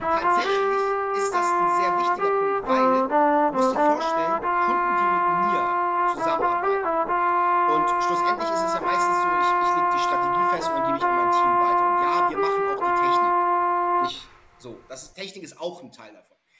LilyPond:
\new Staff \with { instrumentName = "trombone" } { \time 4/4 \tempo 4 = 136 e'8 f'8 g'2 f'4~ | f'4 g'4 c'4 d'4 | c'8 d'8 e'4 f'2~ | f'2 e'8 f'8 g'8 e'8 |
f'2. e'4 | f'1 | e'4 f'2. | g'4 f'2. | }